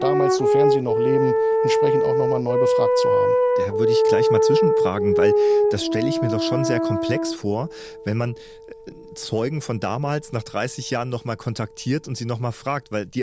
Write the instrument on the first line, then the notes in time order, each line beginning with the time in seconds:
horn
0.00 F#4
0.39 G#4
0.85 A4
2.46 B4
3.70 A4
4.94 G#4
5.76 E4
7.39 A4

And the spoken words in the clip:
damals, sofern sie noch leben, entsprechend auch nochmal neu befragt zu haben. Daher würde ich gleich mal zwischenfragen, weil das stelle ich mir doch schon sehr komplex vor, wenn man äh, Zeugen von damals nach 30 Jahren nochmal kontaktiert und sie nochmal fragt, weil die